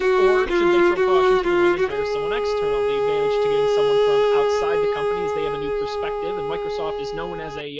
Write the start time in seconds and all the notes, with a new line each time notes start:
0.00 F#4
0.49 F4
0.96 F#4
1.44 F4
1.77 F#4
1.90 G#4